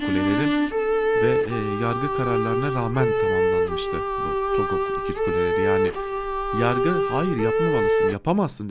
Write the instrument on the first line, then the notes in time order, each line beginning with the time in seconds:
viola
0.00 D4
0.70 A4
1.50 G4
2.95 A4
3.67 G4
5.15 A4
5.94 G4
7.38 A4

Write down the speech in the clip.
kulelerin ve e, yargı kararlarına rağmen tamamlanmıştı bu Togok ikiz kuleleri. Yani yargı hayır yapmamalısın yapamazsın